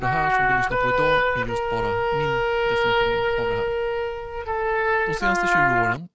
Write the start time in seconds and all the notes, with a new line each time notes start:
0.00 F#4
0.70 B4
1.48 A#4
4.46 A4
5.20 F4